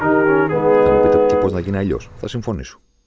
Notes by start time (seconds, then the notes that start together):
0.00 D#3 D#4 G4 A#4
0.26 C#4
0.48 G#3 B3 D#4 G#4